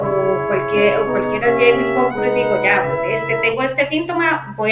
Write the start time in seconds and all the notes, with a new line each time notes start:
0.00 C#3 E4 G#4 C#5
0.74 C#4
1.06 B3 D#4
1.41 A#3 C#4 G4 E5
2.10 G#3 D#4 B4 F#5
2.82 C#3 E4 E5
3.19 A#4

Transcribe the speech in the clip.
o, cualquier, o cualquiera llego y compro y digo, ya, este, tengo este síntoma, voy